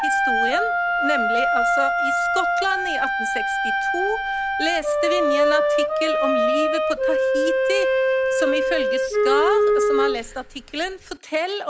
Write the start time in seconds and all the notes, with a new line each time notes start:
0.00 G5
0.51 F5
2.66 G5
4.82 D5
5.88 D#5
6.96 C5
9.10 G#4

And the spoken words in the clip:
historien nemlig altså i Skottland i 1862 leste Vinje en artikkel om livet på Tahiti som ifølge Skar, som har lest artikkelen, forteller